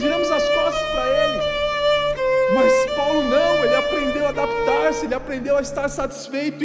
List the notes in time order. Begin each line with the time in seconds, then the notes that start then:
0.00 D5
0.72 D#5
1.40 D5
2.16 C5
2.87 D5
4.35 A#4